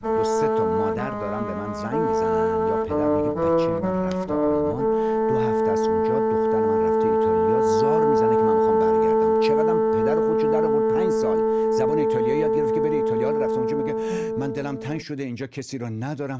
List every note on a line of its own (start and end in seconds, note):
0.03 0.96 A3
0.96 1.90 G#3
1.90 2.85 A3
2.88 3.34 D3
3.34 3.81 E3
3.81 4.26 F#3
4.26 4.74 D3
4.76 15.00 A3